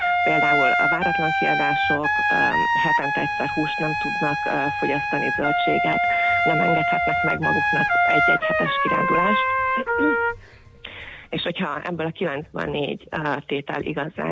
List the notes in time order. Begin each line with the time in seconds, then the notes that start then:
0.00 F5
1.00 G5
2.02 G#5
2.51 A#5
3.01 G#5
5.42 F5
7.41 G#5
7.89 F5
8.41 D#5
8.65 C#5
8.87 C5
9.86 A#4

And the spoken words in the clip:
például a váratlan kiadások, um, hetente egyszer húst nem tudnak uh, fogyasztani, zöldséget, nem engedhetnek meg maguknak egy-egy hetes kirándulást. És hogyha ebből a 94 uh, tétel igaz